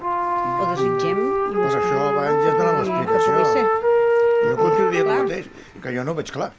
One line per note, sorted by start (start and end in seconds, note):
0.00 0.76 F4
0.76 1.52 G4
1.53 2.25 G#4
2.25 2.82 A4
2.85 3.04 E4
3.06 3.82 A4
3.82 4.56 A#4
4.56 4.94 A4
4.94 5.32 G4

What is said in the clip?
O desitgem i ho Pues esperem, això abans ja has donat l'explicació. Jo continuo dient el Clar. mateix, que jo no ho veig clar.